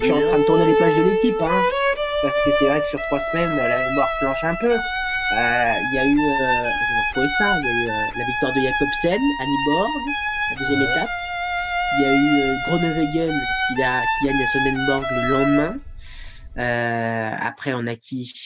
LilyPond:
\new Staff \with { instrumentName = "violin" } { \time 4/4 \tempo 4 = 122 a'2. b'8 cis''8 | d''2 e''2~ | e''4. fis''2 gis''8~ | gis''8 a''4 gis''4 fis''4 gis''8 |
a''8 gis''2 ais''4.~ | ais''8 gis''4 fis''4 f''4.~ | f''2. fis''4 | a''4 gis''4 fis''8 e''4. | }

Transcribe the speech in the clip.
Je suis en train de tourner les pages de l'équipe, hein, parce que c'est vrai que sur trois semaines la mémoire planche un peu. Euh, il y a eu, euh, je vais vous retrouver ça. Il y a eu euh, la victoire de Jacobsen, Annie Borg, la deuxième étape. Il y a eu euh, Groenewegen qui qui gagne à Sonnenborg le lendemain. Euh, après, on a qui?